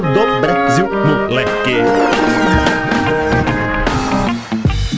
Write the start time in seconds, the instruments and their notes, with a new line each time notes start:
0.00 bassoon C4, clarinet G#4, oboe D#5, flute G#5
0.41 bassoon C#4, oboe C#5, flute F5
0.84 clarinet G4, oboe A#4
0.90 bassoon G3, flute D#5
1.29 bassoon G#3, clarinet G#4, oboe C5
1.68 bassoon A#3, clarinet D4, oboe A#4
1.76 flute F5
2.14 clarinet D#4, bassoon D#4, flute G5
3.06 bassoon D#3
3.30 oboe G4
3.44 bassoon G#3, oboe G#4, flute C5
3.86 clarinet C4, oboe D#4, flute G#4
4.09 bassoon G3